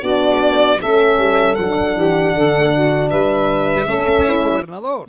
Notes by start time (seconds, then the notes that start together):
0.00 B3 D4 F#4 D5
0.81 A3 C#4 A4 E5
1.18 G3
1.54 F#3 D4 F#5
1.96 E3 G4
2.34 D3 A4
2.74 F#4
3.09 G3 B4 E5
3.86 A3 C#4 A4
4.25 E4